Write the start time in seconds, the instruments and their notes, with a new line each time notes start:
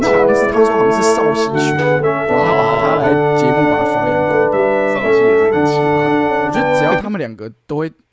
0.00 tuba G#3, trombone B3, horn E4, trumpet E5
0.28 trumpet D5
0.52 tuba A3, trombone A3, trumpet C#5
1.50 tuba D3, horn F#4, trumpet F#5
1.76 trombone B3, horn G#4
1.99 tuba A3, trombone C#4, horn A4, trumpet E5
2.27 tuba B3, trombone D4
2.49 tuba C#4, trombone E4
2.77 tuba A3, trombone C#4
3.01 tuba D3, trombone D4, trumpet F#5
3.54 tuba D4
3.77 tuba C#4
4.02 tuba B3, horn B4
4.29 tuba A3
4.51 tuba G3, trumpet E5
5.00 tuba A3, trombone C#4, horn A4
5.52 tuba D3, trombone D4, trumpet F#5
6.03 tuba D4
6.26 tuba C#4
6.51 tuba B3, horn B4, trumpet G5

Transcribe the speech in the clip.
那好像是他说好像是少熙学的，然后他把他来节目把他发扬光大。邵熙也是一个很奇葩的人，我觉得只要他们两个都会，